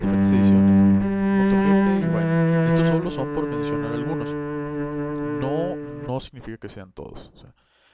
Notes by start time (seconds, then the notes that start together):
0.01 G2
1.00 G3
2.00 E3
3.04 D3